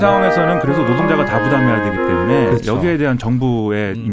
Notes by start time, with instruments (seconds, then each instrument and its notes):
0.00 bassoon D#3, clarinet A#3, oboe G4, flute D#5
0.62 bassoon F3, clarinet F4, oboe G#4, flute C#5
0.97 bassoon G3
1.29 bassoon G#3, clarinet D#4, flute C5
1.92 bassoon C4, clarinet F4, flute A#4
2.25 bassoon A#3, flute C5
2.41 flute C#5